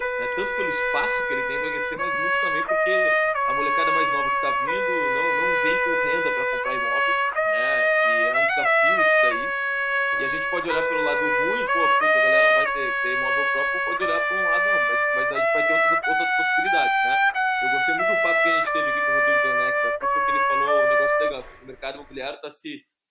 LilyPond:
\new Staff \with { instrumentName = "trumpet" } { \time 4/4 \tempo 4 = 90 b'2. cis''4 | dis''4 cis''2 b'4~ | b'2 cis''4 dis''4~ | dis''8 e''16 fis''16 e''8 dis''8 cis''2 |
b'4. cis''8 dis''4 cis''4~ | cis''4 d''2 e''4 | fis''4 g''4 fis''4 e''4 | d''2 cis''4 d''4 | }